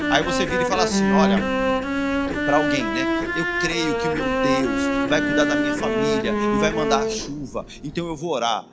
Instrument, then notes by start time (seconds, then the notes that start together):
cello
0.00 D4
0.24 C4
0.48 B3
0.73 A3
0.91 G3
1.40 C4
1.83 C#4
2.34 D4
2.79 E4
3.25 F4
3.70 A#3
4.18 C4
4.64 C#4
5.08 D4
5.79 A3
6.24 G#3
6.71 A3